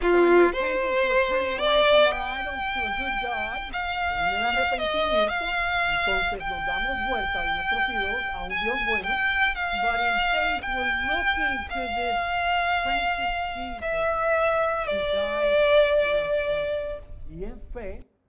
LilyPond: \new Staff \with { instrumentName = "violin" } { \time 4/4 \tempo 4 = 113 f'4 c''2 d''4 | g''2. f''4~ | f''4 dis''4 f''2 | g''1 |
gis''4 g''4 f''2 | g''2 f''2~ | f''2 e''2 | d''1 | }